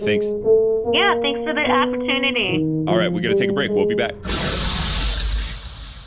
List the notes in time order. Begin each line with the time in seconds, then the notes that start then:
0.00 G#3
0.43 A3
0.84 A#3
1.65 B3
2.48 D#3
2.87 F3
3.27 G3
3.67 G#3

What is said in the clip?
Thanks. Yeah, thanks for the opportunity. All right, we got to take a break. We'll be back.